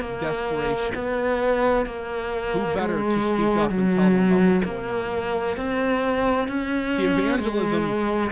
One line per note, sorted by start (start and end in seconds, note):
0.00 0.92 A#3
0.94 1.86 B3
1.86 2.78 A#3
2.78 3.69 G#3
3.69 4.62 F#3
4.64 5.56 A#3
5.56 6.47 C4
6.47 7.38 C#4
7.38 8.30 G#3